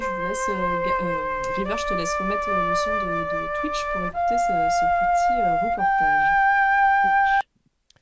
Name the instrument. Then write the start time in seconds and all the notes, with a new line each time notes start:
flute
0.00 C5
1.64 D5
4.13 F5
5.77 G5